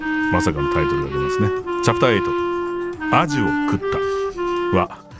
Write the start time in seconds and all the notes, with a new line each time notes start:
0.00 D#4
0.54 F4
1.08 F#4
1.63 F4
2.97 D#4
3.25 D4
3.79 G4
4.34 F4